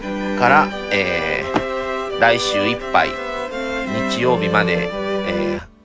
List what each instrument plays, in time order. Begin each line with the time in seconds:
0.00 cello G3, viola D4, violin B4 G5
0.69 cello B3, viola G4, violin D5
1.38 cello C4, violin C5 E5
2.09 cello B3, violin D5
2.79 cello C4, violin C5 E5
3.16 cello B3
3.49 cello A3, viola C4, violin F5
3.86 cello G3, violin E5
4.18 cello F3, viola A4, violin D5
4.89 cello G3, viola G4, violin B4
5.27 viola F4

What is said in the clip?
から、えー、来週いっぱい日曜日まで、えー、